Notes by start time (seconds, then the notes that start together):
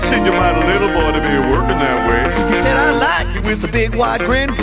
0.00 D4 F4 A#4 F5
0.78 D#4 G5
1.19 D4
1.54 C4 F4 A4 F5
2.30 A#3 D4 A#4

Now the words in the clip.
Said, You mighty little boy to be working that way. He said, I like it with a big wide grin.